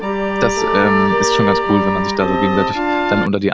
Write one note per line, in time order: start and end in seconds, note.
0.00 0.54 G3
0.00 2.74 G4
0.00 2.18 D5
0.00 2.18 A#5
0.54 1.09 A3
1.09 1.64 A#3
1.65 2.19 G3
2.18 2.73 C4
2.18 2.73 D#5
2.18 3.27 A5
2.73 3.27 D4
2.73 3.27 F4
2.73 3.27 F5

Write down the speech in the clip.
das ähm, ist schon ganz cool, wenn man sich da so gegenseitig dann unter die